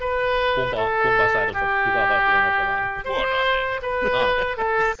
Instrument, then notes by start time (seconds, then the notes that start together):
oboe
0.00 B4
0.76 A4
1.53 G4
3.04 C5
3.82 B4
4.56 A4